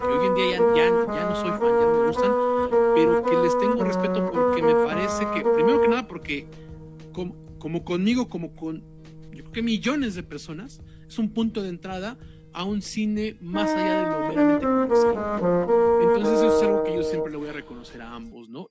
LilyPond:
\new Staff \with { instrumentName = "bassoon" } { \time 4/4 \tempo 4 = 111 b4 ais4 gis4 ais4 | b4 ais4 b4 fis4 | b8 ais8 gis4 ais4 dis4~ | dis1~ |
dis1~ | dis1~ | dis4 dis'4. d'8 c'8 ais8 | gis8 f8 ais4 dis2 | }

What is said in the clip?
Que hoy en día ya, ya, ya no soy fan, ya no me gustan, pero que les tengo respeto porque me parece que, primero que nada, porque como, como conmigo, como con, yo creo que millones de personas, es un punto de entrada a un cine más allá de lo meramente comercial. Entonces eso es algo que yo siempre le voy a reconocer a ambos, ¿no?